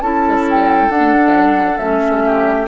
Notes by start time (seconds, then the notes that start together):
0.00 C#4 E4 A4 A5
0.49 G5
0.89 D4 F#5
1.77 A3 C#4 E5
2.25 G4